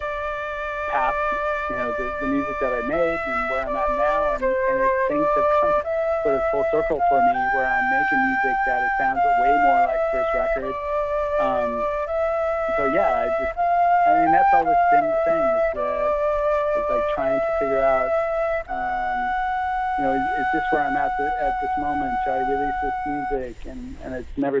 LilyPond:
\new Staff \with { instrumentName = "flute" } { \time 4/4 \tempo 4 = 82 d''1 | e''4 d''4 c''4 d''4 | e''4. f''8 g''2~ | g''8 f''4 e''4 d''4.~ |
d''8 e''2 f''4 g''8 | f''8 e''4 d''2 e''8~ | e''4. fis''2~ fis''8~ | fis''1 | }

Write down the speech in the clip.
past you know the, the music that I made and where I'm at now, and and it things have come sort of full circle for me where I'm making music that it sounds way more like first record. Um, so yeah, I just I mean, that's always been the thing is that it's like trying to figure out, um, you know, is, is this where I'm at th- at this moment? Should I release this music? And and it's never